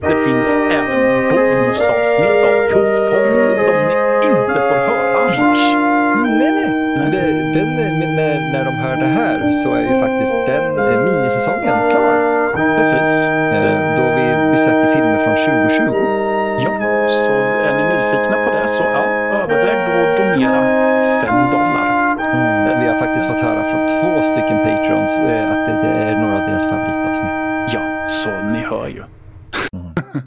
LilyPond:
<<
  \new Staff \with { instrumentName = "trumpet" } { \time 4/4 \tempo 4 = 67 dis''2 f''4 dis''4~ | dis''4 f''2 g''4~ | g''1 | f''2 g''2~ |
g''4.~ g''16 ais''4 gis''4~ gis''16~ | gis''4.~ gis''16 g''4 gis''4 f''16~ | f''8. g''2.~ g''16~ | g''1 | }
  \new Staff \with { instrumentName = "horn" } { \time 4/4 ais'4 c''4 d''4 dis''8 cis''8 | c''4 cis''8 c''8 ais'2~ | ais'2. c''4~ | c''4 ais'2.~ |
ais'2~ ais'8. c''4~ c''16~ | c''4.~ c''16 cis''4 c''4 ais'16~ | ais'1~ | ais'1 | }
  \new Staff \with { instrumentName = "trombone" } { \time 4/4 g'4. gis'8 ais'2 | gis'2 f'4 dis'4~ | dis'1~ | dis'4 d'4 dis'2~ |
dis'1~ | dis'4.~ dis'16 ais'4 dis'4 f'16~ | f'8. dis'2.~ dis'16~ | dis'1 | }
  \new Staff \with { instrumentName = "tuba" } { \time 4/4 dis'8 d'8 c'4 ais8 gis8 g4 | gis4 cis'4 d'4 dis'4 | dis2 dis'8 d'8 c'8 ais8 | gis4 ais4 dis2 |
dis'4.~ dis'16 g4 gis4~ gis16~ | gis4.~ gis16 ais4 c'4 d'16~ | d'8. dis'2.~ dis'16~ | dis'1 | }
>>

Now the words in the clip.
det finns även bonusavsnitt av Kultpodden som ni inte får höra annars. Nej, nej. Nej. Det, den, eh, när, när de hör det här så är ju faktiskt den eh, minisäsongen klar. Precis. Eh, då vi besöker filmer från 2020. Ja, så är ni nyfikna på det så ja, överväg då att donera 5 dollar. Vi har faktiskt fått höra från två stycken patrons eh, att det, det är några av deras favoritavsnitt. Ja, så ni hör ju. Mm.